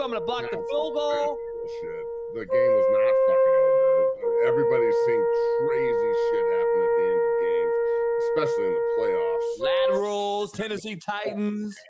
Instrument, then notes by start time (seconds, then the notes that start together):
horn
0.00 A#4
2.48 C5
4.22 A#4
9.60 C5